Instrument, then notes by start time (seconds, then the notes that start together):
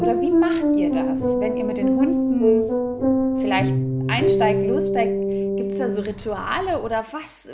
tuba
0.00 F4
0.30 E4
0.60 D4
0.90 C4
1.20 B3
1.81 C4
2.40 A3
2.68 B3
3.00 C4
3.58 C3
4.19 G3